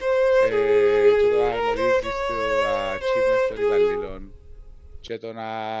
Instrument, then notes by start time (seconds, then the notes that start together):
violin
0.00 C5
0.51 G#4
1.51 A#4
1.76 C5
2.02 C#5
3.00 C5
3.56 G#4